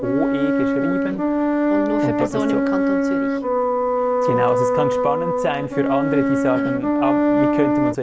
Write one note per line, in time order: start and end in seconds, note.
0.00 1.13 C#4
1.17 2.30 D4
2.30 3.41 C#4
3.41 5.67 B3
5.70 6.81 C#4
6.81 7.94 D4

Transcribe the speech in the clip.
OE geschrieben. OE. Und nur für Und Personen so, im Kanton Zürich. Genau, also es kann spannend sein für andere, die sagen, ah, wie könnte man so